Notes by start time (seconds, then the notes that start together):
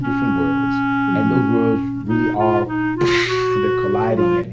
0.00 C#4
2.06 D#4
2.36 F4
2.66 D#4
2.95 F4
3.25 F#4
4.13 F4